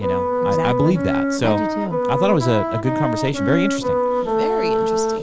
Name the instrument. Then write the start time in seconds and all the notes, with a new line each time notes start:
bassoon
0.00 B3
0.93 C#4
1.42 D#4
1.89 B3
2.39 E4
2.83 D#4
3.32 C#4
3.81 B3
4.24 A3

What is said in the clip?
You know, I, I believe that. So I do too. I thought it was a, a good conversation. Very interesting. Very interesting.